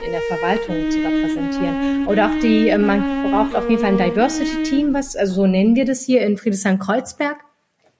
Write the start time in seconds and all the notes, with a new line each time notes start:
0.00 A#4
0.68 D#4
1.36 C#4
2.09 D#4
2.79 C#4
3.51 A#3
4.20 D#4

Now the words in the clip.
in der Verwaltung zu repräsentieren. Oder auch die, äh, man braucht auf jeden Fall ein Diversity Team, was also so nennen wir das hier in Friedrichshain-Kreuzberg